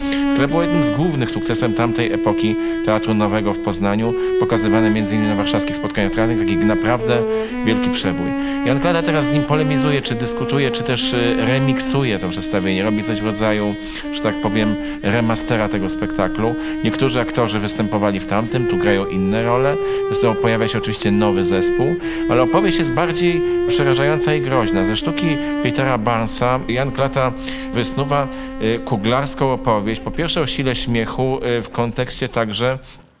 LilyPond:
\new Staff \with { instrumentName = "viola" } { \time 4/4 \tempo 4 = 60 cis'8 d'8 e'2. | fis'8 e'8 d'4 e'4 a8 b8 | cis'4 d'8 c'8 ais4 c'4 | dis'2 d'4 dis'4~ |
dis'2~ dis'8 f'8 g'4~ | g'4 f'4 e'4 f'4~ | f'8 e'8 d'4 c'2~ | c'1 | }